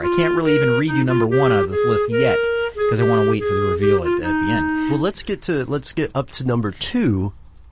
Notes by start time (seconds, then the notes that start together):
0.00 F4
0.42 A#4
0.84 D#4
1.06 F4
1.28 G4
1.68 G#4
2.09 A#4
2.75 G#4
2.96 G4
3.37 G#4
3.79 G4
4.02 F4
4.20 D#4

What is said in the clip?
I can't really even read you number one out of this list yet because I want to wait for the reveal at, at the end. Well, let's get to let's get up to number two,